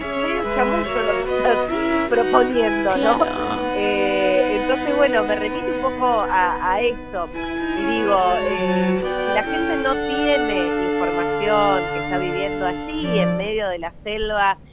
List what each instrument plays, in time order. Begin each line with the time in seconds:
0.00 cello C#4, viola G#4, violin C#5 E5
0.43 cello G#3, violin B4
0.84 cello A#3, viola F#4, violin C#5
1.24 cello B3, violin B4 D#5
1.68 cello C#4, viola E4, violin A#4 E5
2.08 cello D#4, viola F#4, violin B4 F#5
2.51 viola E4, cello E4, violin G#5
2.91 cello B3, viola D#4, violin F#5
7.32 viola E4, cello E4, violin G#5
7.58 cello D#4
7.74 cello C#4, violin C#5
7.96 cello B3
8.17 cello A3, viola F#4, violin A5
8.39 cello G#3
8.58 cello F#3
9.00 cello B3, violin D5 G5
9.43 cello C#4, viola E4, violin A4
9.86 cello D4, viola D4, violin F#5
10.69 violin F5
11.13 cello D3
13.01 cello F3, violin D5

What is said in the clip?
es medio chamullo lo que estás proponiendo, ¿no? Eh, entonces, bueno, me remite un poco a, a eso. Y digo, eh, si la gente no tiene información que está viviendo allí, en medio de la selva